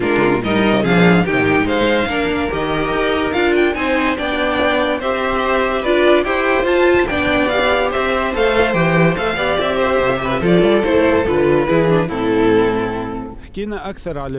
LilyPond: <<
  \new Staff \with { instrumentName = "violin" } { \time 4/4 \tempo 4 = 144 ais'4 dis''4 f''4 g''4 | f''2 dis''2 | f''8 g''8 gis''4 g''2 | e''2 d''4 g''4 |
a''4 g''4 f''4 e''4 | f''4 g''4 f''4 e''4~ | e''4 d''4 c''4 b'4~ | b'4 a'2. | }
  \new Staff \with { instrumentName = "violin" } { \time 4/4 f'4 ais'4 gis'4 g'4 | c''4 ais'2.~ | ais'4 c''4 d''2 | c''2 b'4 c''4~ |
c''4 d''2 c''4~ | c''2~ c''8 d''4 c''8~ | c''8 b'8 a'2. | gis'4 e'2. | }
  \new Staff \with { instrumentName = "viola" } { \time 4/4 d'4 dis'4 d'4 dis'4~ | dis'4 d'4 g'2 | f'4 dis'4 d'2 | g'2 f'4 g'4 |
f'4 d'4 g'2 | a'4 g'4 a'8 g'4.~ | g'4 f'4 e'4 f'4 | e'8 d'8 c'2. | }
  \new Staff \with { instrumentName = "cello" } { \time 4/4 gis4 g4 f4 dis4 | gis4 ais4 dis4 dis'4 | d'4 c'4 b2 | c'2 d'4 e'4 |
f'4 b2 c'4 | a4 e4 a8 b8 c'4 | c4 f8 g8 a4 d4 | e4 a,2. | }
>>